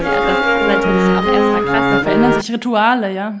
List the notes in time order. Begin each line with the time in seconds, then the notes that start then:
0.00 C#4 G#4 F5
0.24 C4
0.42 A#3 A#4
0.59 G#3
0.82 F#3 D#5
1.22 G#3 C4 G#4
1.63 C#3 C#4 F5
2.01 D#3 D#4 G4 A#4